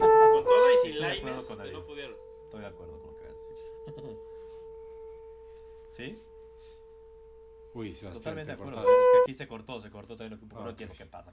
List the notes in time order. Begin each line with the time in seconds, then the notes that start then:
0.00 A4
0.45 B4
0.90 A4
8.83 B4